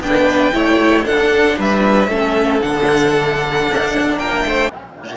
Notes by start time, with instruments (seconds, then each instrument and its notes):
0.00 cello B3, viola D4, violin B4 G5
0.52 cello A3, viola E4, violin C#5
1.03 viola D4, cello D4, violin A4 F#5
1.58 cello G3, violin B4 E5
2.08 cello A3, viola C#4, violin A4
2.61 cello D3, viola D4, violin F#5
3.68 cello D4
4.18 cello A#3, violin A#4 G5
4.45 cello A3, violin C5